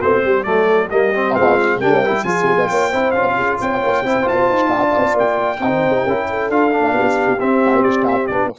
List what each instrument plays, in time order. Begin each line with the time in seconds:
0.00 tuba A3, trombone C4, horn F#4, trumpet C5
0.23 tuba G3, horn G4
0.43 tuba F#3, trombone A3, horn A4, trumpet D5
0.89 tuba G3, trombone A#3, horn G4, trumpet D#5
1.14 trombone C4
1.34 tuba G#3, horn F4, trumpet F5
1.78 tuba G3, trombone D4, horn A#4, trumpet G5
2.05 trombone E4
2.23 tuba F3, trombone F4, horn G#4, trumpet G#5
2.67 tuba A#3, horn C#5, trumpet G5
2.89 tuba C4, trombone E4, horn C5
3.11 tuba C#4, trombone F4, trumpet F5
3.37 horn G#4
3.60 tuba C4, horn C#5, trumpet G5
3.83 tuba A#3
4.02 tuba C4, trombone E4, horn C5
4.22 trombone F4, tuba F4, trumpet A5
4.49 tuba D#4
4.69 tuba D4, horn D5
4.96 tuba C4
5.13 tuba A#3, trumpet G5
5.59 tuba C4, trombone D#4, horn C5
6.03 tuba C#4, trombone E4, horn A#4
6.29 horn A4
6.49 tuba D4, trombone F4, trumpet F5
6.71 trombone D4
6.93 tuba B3, horn G4
7.40 trombone C4, tuba C4, trumpet E5
7.82 trumpet D5
8.08 trumpet E5
8.26 tuba B3, trombone D4, trumpet D5